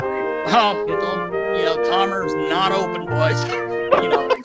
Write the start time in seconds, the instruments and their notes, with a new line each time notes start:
0.00 tuba C4, trombone D#4, horn G4, trumpet C5
0.23 tuba A#3
0.45 tuba G#3, horn G#4
0.87 tuba G3, trombone F4, trumpet D5
1.10 tuba F3
1.28 tuba G3, trombone A#3, horn G4, trumpet D#5
1.54 tuba A3
1.73 tuba A#3, horn F4, trumpet D5
2.20 tuba D#3, horn G4, trumpet C5
2.62 tuba F3, trombone A3, horn F4
3.06 tuba A#2, trombone D4, trumpet A#4
3.48 tuba A#3, trombone A#3, trumpet D5
3.69 trumpet D#5
3.93 tuba A3, trombone C4, trumpet F5
4.16 trumpet D#5
4.28 trumpet F5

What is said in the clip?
like, well, Yes. don't you know, Tomer's not open, boys. you know, like